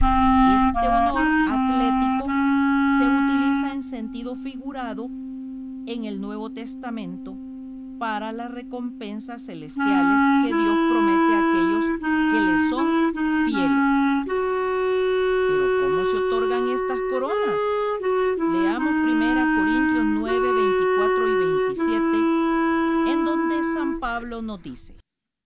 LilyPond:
\new Staff \with { instrumentName = "clarinet" } { \time 4/4 \tempo 4 = 80 c'4 ais8 dis'8 c'4 cis'4~ | cis'4 c'2.~ | c'1~ | c'4 cis'4 e'2 |
dis'4 e'8 dis'8 cis'4 fis'4~ | fis'2. gis'4 | fis'8 e'8 dis'2 fis'4~ | fis'4 e'2. | }